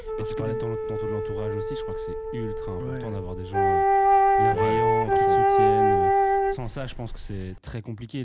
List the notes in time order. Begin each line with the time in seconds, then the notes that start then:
0.00 A4
3.52 G4
4.55 A4
5.06 G4